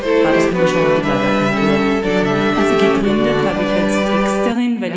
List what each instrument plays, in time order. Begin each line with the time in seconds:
0.00 cello A3, viola E4, violin A4 C5
0.30 violin G4
0.52 cello B3, viola D4, violin F#4 B4
0.78 cello A3
1.01 cello G3, violin B4 E5
1.50 viola C#4, violin A4
2.03 cello F#3, viola D4, violin D5
2.24 cello G3, violin E5
2.53 cello A3, violin G4
2.78 viola C#4
3.03 cello D3, viola D4, violin F#4 D5
3.51 cello G3, violin B4
4.03 viola G4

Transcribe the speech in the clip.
war das immer schon die Werbeagentur, die Kommunikation? Also gegründet habe ich als Texterin, weil ja.